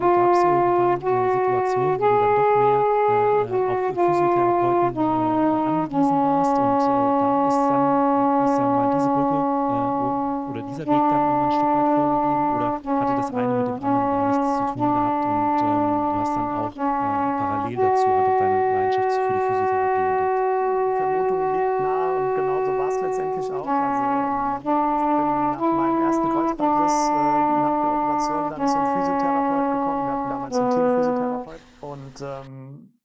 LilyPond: \new Staff \with { instrumentName = "saxophone" } { \time 4/4 \tempo 4 = 61 f'4 fis'4 gis'4. fis'8 | f'4 dis'4 cis'2~ | cis'2. d'4~ | d'4 cis'8 b8 cis'4 d'4~ |
d'4 cis'4 fis'2~ | fis'1 | cis'4 d'4 e'4 d'4~ | d'4 cis'2 b4 | }